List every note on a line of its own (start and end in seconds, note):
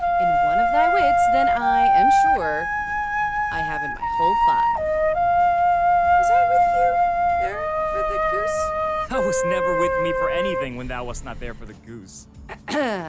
0.00 1.58 F5
1.59 2.38 G5
2.39 3.97 G#5
4.00 4.76 A#5
4.76 5.14 D#5
5.14 7.50 F5
7.50 9.08 D#5
9.11 10.69 C5